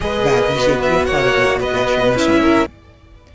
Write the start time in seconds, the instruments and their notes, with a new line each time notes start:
0.00 cello G#3, viola G#4, violin B4 D#5
0.29 cello A#3
0.53 cello B3, viola F#4
0.81 violin E5
1.05 cello A#3, violin C#5 F#5
1.60 cello B3, violin B4 D#5
2.14 cello C#4, viola E4, violin E5
2.40 violin A#4